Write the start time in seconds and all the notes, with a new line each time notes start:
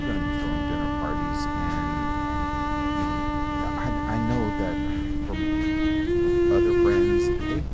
0.00 D4
5.32 D#4
6.06 F4
7.40 D#4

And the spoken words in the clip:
going to be throwing dinner parties, and you know, I, I know that from other friends, they,